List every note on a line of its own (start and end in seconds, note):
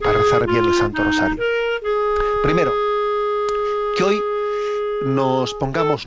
0.00 0.45 G#4
0.45 0.90 F4
0.91 1.37 D#4
1.37 1.81 A#4
1.81 5.70 G#4
5.74 5.97 A4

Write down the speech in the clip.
para rezar bien el Santo Rosario. Primero, que hoy nos pongamos